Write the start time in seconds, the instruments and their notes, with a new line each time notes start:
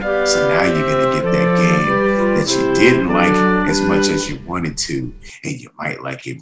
0.00 cello B3, clarinet G4, horn D5, oboe F5
0.61 cello C4, oboe E5
0.81 horn C5
1.20 cello F3, clarinet A4, oboe D5
1.84 cello G3, clarinet G4, horn B4
2.16 clarinet F4
2.44 cello C3, clarinet E4, horn G4, oboe C5
3.04 cello F#3, clarinet D4, horn A4, oboe D5
3.67 cello G3, horn G4, oboe B4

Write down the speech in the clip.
So now you're going to get that game that you didn't like as much as you wanted to, and you might like it